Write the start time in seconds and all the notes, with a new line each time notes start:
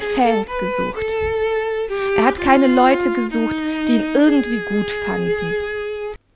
0.00 G#4
0.22 A4
0.47 B4
0.95 A4
1.89 G4
2.37 F4
3.30 D#4
4.25 G#4